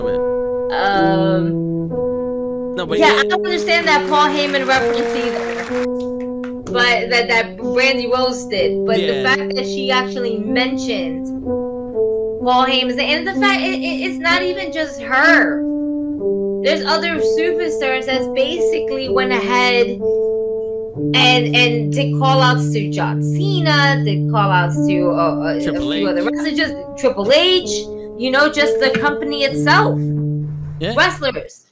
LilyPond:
\new Staff \with { instrumentName = "tuba" } { \time 4/4 \tempo 4 = 63 b4 e4 b4 gis4 | fis4 ais4 b4 fis4 | b4 g2 c'4 | b8 a8 b4 c'4 cis'4 |
d'4 g4 a4 b8 a8 | g4 a4 d2~ | d2 d'2 | cis'4 gis4 a4 d4 | }